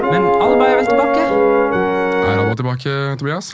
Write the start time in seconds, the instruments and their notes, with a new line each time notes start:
0.00 tuba C#4, trombone F4, horn G#4, trumpet F5
0.42 tuba B3, trombone D#4
0.85 tuba A#3, trombone C#4, horn C#5
1.28 tuba G#3, horn B4
1.68 tuba F#3, horn A#4, trumpet F#5